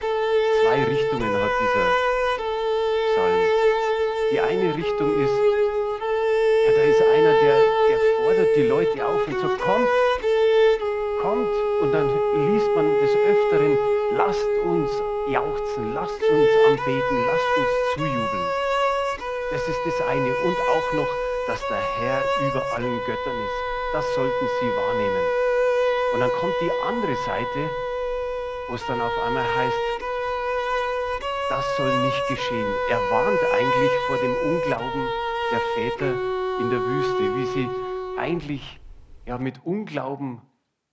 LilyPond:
\new Staff \with { instrumentName = "violin" } { \time 4/4 \tempo 4 = 50 a'4 b'4 a'2 | gis'4 a'2~ a'8 gis'16 fis'16 | b'8 a'8 gis'2.~ | gis'4. a'8 b'4 cis''4 |
b'2 cis''4 b'4~ | b'1 | ais'4 b'4 cis''4 b'4~ | b'4 ais'4 fis'2 | }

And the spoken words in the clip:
zwei Richtungen hat dieser Psalm. Die eine Richtung ist, ja, da ist einer, der, der fordert die Leute auf und sagt, kommt, kommt und dann liest man des Öfteren, lasst uns jauchzen, lasst uns anbeten, lasst uns zujubeln. Das ist das eine. Und auch noch, dass der Herr über allen Göttern ist. Das sollten Sie wahrnehmen. Und dann kommt die andere Seite, wo es dann auf einmal heißt, das soll nicht geschehen. Er warnt eigentlich vor dem Unglauben der Väter in der Wüste, wie sie eigentlich ja, mit Unglauben